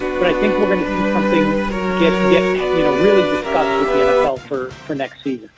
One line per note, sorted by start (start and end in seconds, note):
0.00 0.84 B3
0.00 1.70 D4
0.00 0.84 F#4
0.00 1.71 B4
0.84 1.73 G3
0.84 1.70 B4
1.70 2.57 F#3
1.70 3.41 F#4
1.70 2.56 A#4
1.70 2.57 C#5
2.57 2.99 B3
2.57 3.41 B4
2.57 3.44 D5
3.01 3.44 D4
3.41 3.87 C#4
3.41 4.28 G4
3.41 3.84 A#4
3.41 4.28 E5
3.86 4.28 B3
3.86 4.28 B4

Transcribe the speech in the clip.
but I think we're going to see something get get you know really discussed with the NFL for for next season.